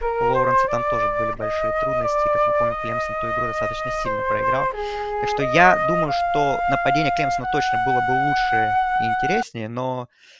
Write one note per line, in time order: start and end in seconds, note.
0.01 0.34 A#4
0.34 0.67 C5
0.67 1.35 D5
1.38 2.02 D#5
2.02 2.70 D5
2.70 4.04 D#5
4.04 4.72 C5
4.73 5.38 G#4
5.38 6.05 D#5
6.06 7.41 F5
7.41 9.43 F#5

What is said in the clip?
у Лоуренса там тоже были большие трудности. Как мы помним, Клемсон ту игру достаточно сильно проиграл. Так что я думаю, что нападение Клемсона точно было бы лучше и интереснее, но